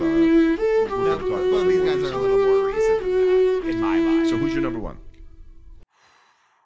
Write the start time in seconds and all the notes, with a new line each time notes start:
0.00 E4
0.58 A4
0.88 G4
1.19 F#4
2.12 G4
2.72 A4
2.99 F#4
3.62 E4